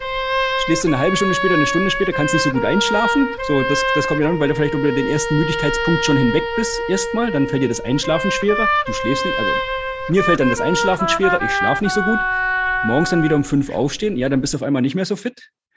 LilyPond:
\new Staff \with { instrumentName = "oboe" } { \time 4/4 \tempo 4 = 142 c''2 cis''2~ | cis''4 c''4 ais'2 | c''2 ais'2~ | ais'1~ |
ais'2. c''4 | d''4 c''2. | d''8 c''8 ais'4 e'8 f'8 g'4 | fis'1 | }